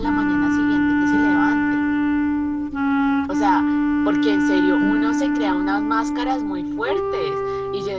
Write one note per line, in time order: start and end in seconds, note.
0.02 2.72 D4
2.72 3.26 C#4
3.28 6.82 D4
6.82 7.91 G4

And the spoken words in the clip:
la mañana siguiente que se levante? O sea, porque en serio uno se crea unas máscaras muy fuertes. Y yo